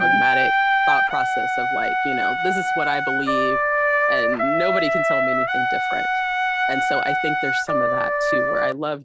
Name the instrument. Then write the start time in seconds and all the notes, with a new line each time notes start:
trumpet
0.00 G5
1.10 F#5
3.26 D5
4.38 E5
5.47 F#5
7.67 D5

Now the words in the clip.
dogmatic thought process of like you know this is what i believe and nobody can tell me anything different and so i think there's some of that too where i love